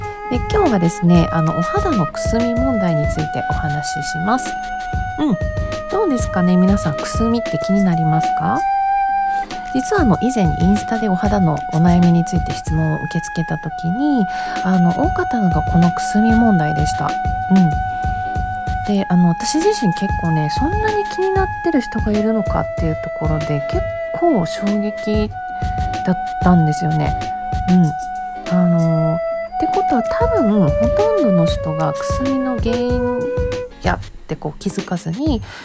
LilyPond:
\new Staff \with { instrumentName = "flute" } { \time 4/4 \tempo 4 = 57 gis'4 dis''4 e''4 fis''4~ | fis''4 dis''2 e''8 fis''8 | g''4 fis''2. | gis''4 fis''2.~ |
fis''2 gis''2~ | gis''4 e''2. | fis''2. e''4 | fis''8 e''8 d''4 cis''4 b'4 | }